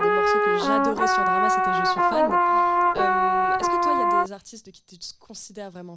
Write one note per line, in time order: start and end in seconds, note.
0.00 0.62 G#4
0.62 0.95 C#4
0.99 1.96 F#4
1.96 2.12 F4
2.12 2.29 D#4
2.30 2.96 F4
2.97 3.61 F#4
3.61 4.26 F4